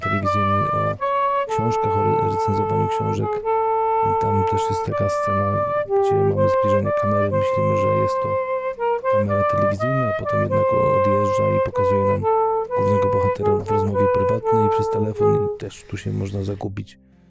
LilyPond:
\new Staff \with { instrumentName = "saxophone" } { \time 4/4 \tempo 4 = 123 e''8 d''4. cis''4 a'4~ | a'2~ a'8 gis'8 a'4~ | a'2 d''2 | g'4 c''4 d''4 c''4~ |
c''2 ais'8 c''8 d''4 | dis''4 d''8 c''2~ c''8 | b'4 a'4 b'4. gis'8 | a'8 b'4 a'4. gis'4 | }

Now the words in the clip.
telewizyjny o książkach, o recenzowaniu książek. Tam też jest taka scena, gdzie mamy zbliżenia kamery, myślimy, że jest to kamera telewizyjna, a potem jednak odjeżdża i pokazuje nam głównego bohatera w rozmowie prywatnej przez telefon i też tu się można zagubić.